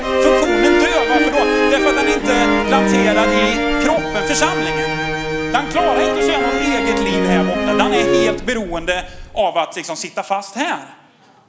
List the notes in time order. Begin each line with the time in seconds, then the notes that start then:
0.00 C4 G4 C5 D#5
0.43 D4 F4 A#4 F5
0.87 D#4 G5
1.11 D4
1.30 C4 D#4 G#4 G#5
1.75 A#3 G4 G5
1.99 G#4
2.21 G#3 D4 A#4 F5
2.63 G3 D#4 D#5
2.91 F5
3.09 G#3 C5
3.52 A#3 D4 A#4
3.96 D#3 D#4 G5
5.73 C4 G#4 D#5
6.15 C#4 F5
6.38 C4
6.62 A#3 A#4
6.83 G#3
7.10 F#3 D#5
7.51 G#3 C4 G#4
7.93 C#3 F4 C#5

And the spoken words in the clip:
Funktionen dör. Varför då? Därför att den inte är planterad i kroppen, församlingen. Den klarar inte att köra något eget liv här borta. Den är helt beroende av att liksom sitta fast här.